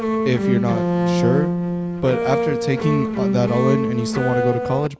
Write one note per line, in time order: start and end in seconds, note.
0.00 0.34 A3
0.35 0.69 G3
0.69 2.07 F3
2.10 2.79 A#3
2.80 3.14 A3
3.14 3.46 G3
3.46 4.15 A3
4.16 4.85 B3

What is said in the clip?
if you're not sure. But after taking uh, that all in, and you still want to go to college,